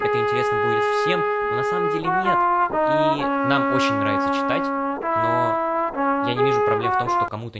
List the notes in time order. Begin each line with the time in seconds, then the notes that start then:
0.00 G#4
2.04 F#4
2.24 F4
2.72 D#4
3.19 C#4
5.02 E4
5.93 C#4
6.36 G#4
6.82 F#4
7.06 F4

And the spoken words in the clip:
это интересно будет всем, но на самом деле нет. И нам очень нравится читать, но я не вижу проблем в том, что кому-то